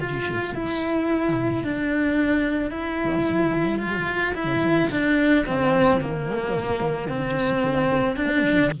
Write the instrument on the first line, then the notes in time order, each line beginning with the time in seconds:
cello
0.00 F4
0.55 E4
1.63 D4
2.70 E4
3.79 F4
4.34 E4
4.90 D4
5.46 C4
6.00 A#3
7.08 C4
8.16 D4